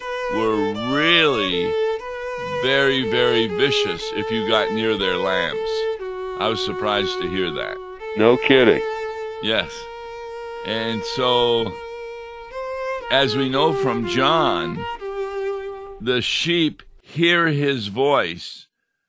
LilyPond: \new Staff \with { instrumentName = "violin" } { \time 4/4 \tempo 4 = 120 b'4 a'8 d''4 cis''8 a'4 | b'2 a'4 gis'4 | a'2 b'4 a'4 | fis'1 |
a'2. ais'4~ | ais'1~ | ais'4 c''4 ais'8 gis'8 g'4 | f'4. ais'8 g'2 | }